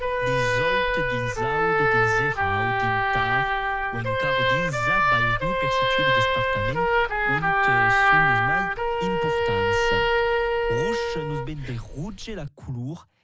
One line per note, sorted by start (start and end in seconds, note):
0.00 1.35 B4
1.36 2.35 A4
2.35 4.04 G4
4.04 4.71 C5
4.72 5.39 D5
5.40 6.74 C5
6.74 7.08 A#4
7.09 7.41 G#4
7.41 8.76 G4
8.76 11.46 A#4